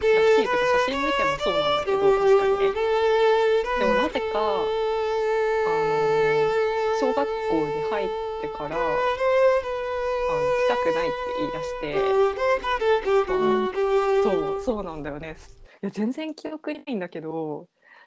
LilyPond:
\new Staff \with { instrumentName = "violin" } { \time 4/4 \tempo 4 = 131 a'4 b'4 cis''4 d''4 | g'2 a'2 | b'4 a'2.~ | a'1~ |
a'2. b'4 | c''4 b'2.~ | b'2 g'4 c''8 b'8 | a'8 g'8 fis'4 g'2 | }